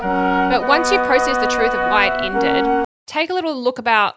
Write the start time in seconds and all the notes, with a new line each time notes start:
0.00 F#3 C#4 A#4 F#5
0.57 B3 F#4 D#5
2.01 E5
2.30 A#3 C#4 F#5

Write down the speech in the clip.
But once you've processed the truth of why it ended, take a little look about